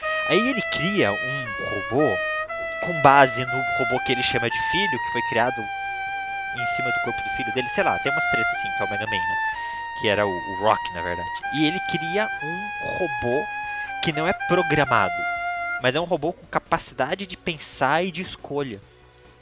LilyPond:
\new Staff \with { instrumentName = "trumpet" } { \time 4/4 \tempo 4 = 121 dis''4 e''4 dis''4 cis''4 | dis''4 e''2 f''4 | g''4 a''4 ais''4 g''4~ | g''4~ g''16 f''4 g''4 gis''8 g''16~ |
g''16 f''4 g''4 a''4 ais''8.~ | ais''2. g''4~ | g''4 gis''2. | g''8 f''8 g''4 f''2 | }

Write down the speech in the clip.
Aí ele cria um robô com base no robô que ele chama de filho, que foi criado em cima do corpo do filho dele, sei lá, tem umas tretas assim, que é o Mega Man, né? Que era o, o Rock, na verdade. E ele cria um robô que não é programado, mas é um robô com capacidade de pensar e de escolha.